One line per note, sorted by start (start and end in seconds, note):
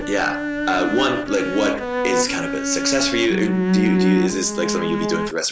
0.00 1.26 D4
1.26 1.77 C#4
1.78 2.27 B3
2.27 3.28 C#4
3.29 4.29 F#3
4.29 5.31 G#3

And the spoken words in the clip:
Yeah. Uh, one like what is kind of a success for you? Or do you do you, is this like something you'll be doing for the rest